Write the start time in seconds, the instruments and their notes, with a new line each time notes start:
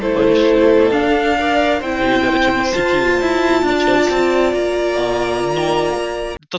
0.00 cello A3, viola E4, violin A4 C5
0.91 cello D4, viola D4, violin F5
1.38 viola A#4, violin D5
1.78 cello C4, viola E4, violin C5 G5
2.72 viola F4, cello F4, violin A5
3.21 cello E4
3.62 cello D4, violin D5
4.09 cello C4
4.53 cello A#3, violin A#5